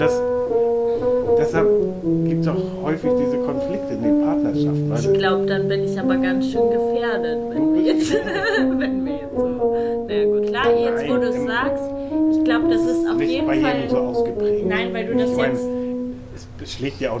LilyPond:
\new Staff \with { instrumentName = "tuba" } { \time 4/4 \tempo 4 = 119 b4 ais4 b8 ais8 gis8 fis8 | e4 fis4 b4 cis'4 | d'4 d4 g2 | c'4 ais2 dis'4 |
cis'4 c'4 cis'8 b8 ais4 | gis4 ais4 b4 cis'4 | dis'4 e'4. dis'8 cis'8 b8 | ais8 gis8 fis4 b2 | }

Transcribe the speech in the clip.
das, deshalb gibt es auch häufig diese Konflikte in den Partnerschaften. Weil Ich glaube, dann bin ich aber ganz schön gefährdet, wenn wir, jetzt, gefährdet. wenn wir jetzt so. Naja, gut. Klar, Nein, jetzt wo du es sagst, ich glaube, das es ist auf nicht jeden bei Fall. jedem so ausgeprägt. Nein, weil du das ich mein, jetzt- Es, schlägt ja auch